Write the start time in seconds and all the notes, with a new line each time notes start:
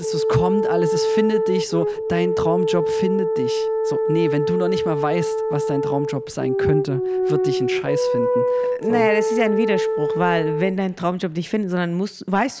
0.00 A4
1.69 G#4
1.94 A4
6.38 G4
6.86 F#4
7.84 B4
8.80 A4